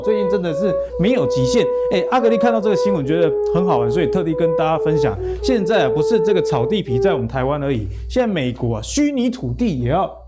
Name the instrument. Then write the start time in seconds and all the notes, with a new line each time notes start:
horn
0.00 B4
0.45 C#5
0.90 B4
2.17 C#5
2.60 B4
3.01 G#4
4.29 B4
4.73 A4
5.17 F#4
5.38 G#4
5.58 A4
6.86 G4